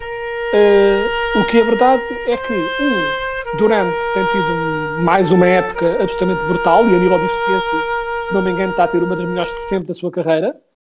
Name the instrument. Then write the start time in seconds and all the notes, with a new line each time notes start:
oboe
0.00 A#4
2.31 C5
3.45 A#4
5.20 A4
5.74 A#4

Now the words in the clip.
uh, o que é verdade é que, um, Durante tem tido mais uma época absolutamente brutal e a nível de eficiência, se não me engano, está a ter uma das melhores de sempre da sua carreira,